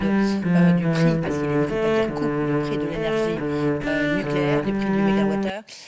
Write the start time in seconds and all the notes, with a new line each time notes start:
0.00 G3
0.43 F3
0.81 E3
1.28 D3
1.69 A3
2.09 D3
2.94 A3
3.39 D3
3.83 D4
4.23 D3
4.63 G3